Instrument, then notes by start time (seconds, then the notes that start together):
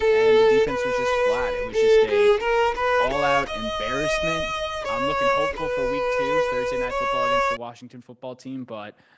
violin
0.00 A4
0.67 B4
1.73 A4
2.09 G#4
2.39 A#4
2.75 B4
3.11 C#5
3.47 D#5
4.84 C#5
5.55 B4
6.90 C#5